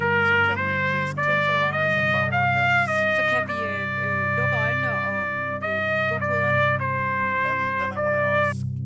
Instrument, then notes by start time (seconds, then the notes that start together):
trumpet
0.00 A#4
0.56 C5
1.16 D5
1.72 D#5
2.31 F5
2.87 D#5
3.48 D5
5.61 D#5
6.20 D5
6.79 C5
7.95 D5